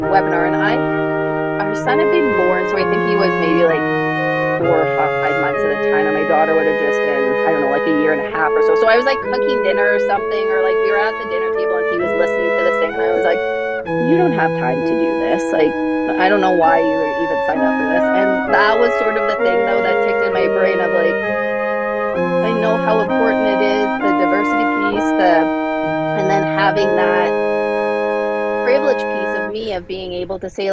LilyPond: <<
  \new Staff \with { instrumentName = "trumpet" } { \time 4/4 \tempo 4 = 65 ais'2 c''4 cis''4 | dis''4 f''4 dis''2~ | dis''4 cis''4 b'4 cis''4~ | cis''8 d''8 e''4 fis''4 gis''4~ |
gis''2 a''4 gis''8 fis''8 | e''4 f''4 dis''2 | gis''4 g''4 f''4 g''4~ | g''4 gis''2. | }
  \new Staff \with { instrumentName = "horn" } { \time 4/4 g'2 gis'2 | ais'8 c''8 cis''2 b'4~ | b'4 a'4 b'4 a'4~ | a'4 b'4 cis''4 b'4~ |
b'2 cis''4 dis''4 | cis''2. c''4~ | c''2 ais'2~ | ais'4 c''2. | }
  \new Staff \with { instrumentName = "trombone" } { \time 4/4 dis'2. f'4 | fis'4 gis'2.~ | gis'4 e'2.~ | e'1~ |
e'2. dis'4 | gis'4 ais'2 gis'4 | c'8 cis'8 dis'4 f'4 dis'4~ | dis'1 | }
  \new Staff \with { instrumentName = "tuba" } { \time 4/4 dis2 gis8 fis8 f4 | dis4 cis4 gis2~ | gis4 a4 gis4 a4~ | a4 gis4 a4 e4 |
e'4 dis'4 cis'4 c'4 | cis'4 ais8 gis8 g4 gis4 | f4 c'4 d'4 dis'4 | dis4 gis2. | }
>>